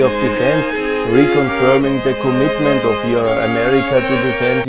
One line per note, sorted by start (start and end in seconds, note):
0.00 0.36 G#3
0.00 1.08 D#4
0.00 0.71 C5
0.00 1.08 G#5
0.38 0.74 A#3
0.71 1.10 C4
0.71 1.42 G#4
1.08 1.80 C#4
1.08 1.44 F4
1.08 1.80 F5
1.44 1.80 G4
1.44 1.82 A#4
1.80 3.23 G#3
1.80 3.96 G#4
1.80 3.23 C5
1.80 3.23 D#5
3.23 3.94 C#4
3.23 4.65 C#5
3.23 3.95 F5
3.94 4.29 C4
3.94 4.65 A#4
3.94 4.65 G5
4.29 4.65 A#3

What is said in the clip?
of Defense reconfirming the commitment of America to defend